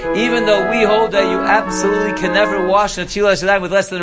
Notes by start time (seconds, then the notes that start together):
0.00 E3 E4 G#4 B4
0.55 B3 E5
1.10 A3 C#4 E4 C#5
1.38 G#3
1.63 F#3 D#4 A4
2.20 G#3 G#4 C5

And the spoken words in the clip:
Even though we hold that you absolutely can never wash Natilas Yadayim with less than